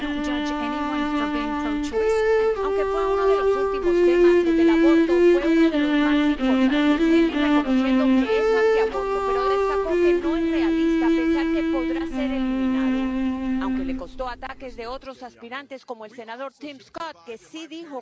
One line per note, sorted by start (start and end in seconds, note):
0.00 1.91 D4
1.92 2.55 A4
2.55 3.82 G4
3.82 4.44 F4
4.44 5.07 E4
5.07 5.39 F4
5.43 5.72 E4
5.72 6.36 D4
6.39 6.70 C4
6.70 6.98 D4
6.98 7.30 E4
7.33 7.64 D4
7.64 8.25 C4
8.25 8.89 A4
8.92 9.88 G4
9.88 10.20 F4
10.23 12.10 E4
12.10 14.02 C4